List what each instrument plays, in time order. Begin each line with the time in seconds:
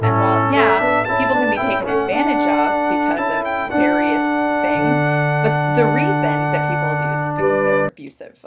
0.00 tuba A2, trombone C#4, horn E4, trumpet A4
0.52 tuba A3, horn A4, trumpet E5
0.78 tuba B3, trombone D4
1.04 tuba C#4, trombone E4, trumpet A5
1.32 tuba B3, trombone D4
1.56 tuba C#4, trombone E4, trumpet G5
1.84 tuba A3, trombone C#4, trumpet F#5
2.11 tuba D4, trombone D4
3.16 tuba C#4, trombone E4, trumpet A5
3.44 trumpet G5
3.70 trombone D4, tuba D4, trumpet F#5
4.75 tuba D3
7.36 tuba G3, horn B4, trumpet D5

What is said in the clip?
And while, yeah, people can be taken advantage of because of various things, but the reason that people abuse is because they're abusive.